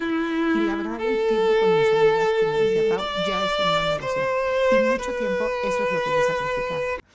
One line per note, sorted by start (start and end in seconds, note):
0.00 0.98 E4
0.98 2.98 A4
2.98 3.98 D5
4.01 4.98 C5
4.98 6.98 B4